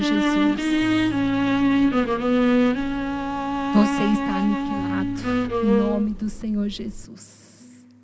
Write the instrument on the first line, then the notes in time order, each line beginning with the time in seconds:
viola
0.00 D4
0.58 D#4
1.11 C#4
1.91 B3
2.06 A#3
2.19 B3
2.74 C#4
5.23 B3
5.50 A#3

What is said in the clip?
Jesus. Você está aniquilado. Em nome do Senhor Jesus.